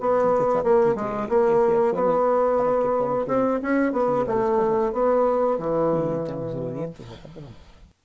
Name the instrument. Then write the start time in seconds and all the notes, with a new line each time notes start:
bassoon
0.00 B3
0.63 A#3
0.95 G#3
1.29 A#3
1.94 B3
3.27 C4
3.62 C#4
3.92 B3
4.26 A3
4.92 B3
5.58 E3